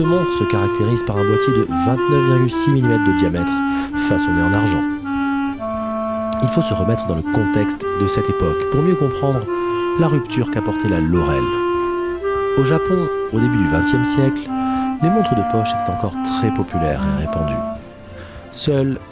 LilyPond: \new Staff \with { instrumentName = "clarinet" } { \time 4/4 \tempo 4 = 108 f'2 g'4 c'8 f'8~ | f'8 e'8 d'4 cis'4 d'4~ | d'4 cis'4 a2~ | a4 d'4 g'2~ |
g'4 f'4. dis'16 d'16 dis'4 | f'2 g'2 | d'2 c'4 ais4~ | ais4 c'4 ais8 g8 a4 | }